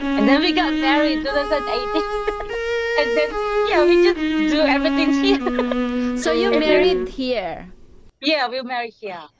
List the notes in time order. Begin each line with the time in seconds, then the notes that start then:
0.00 C#4
0.40 D#4
1.27 G#4
2.49 A#4
3.31 G#4
3.73 F4
4.15 D#4
4.58 C#4
5.39 B3
6.25 A#3
6.65 F#3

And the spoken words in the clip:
and then we got married 2018. and then, yeah, we just do everything here. So you And then- married here. yeah, we married here.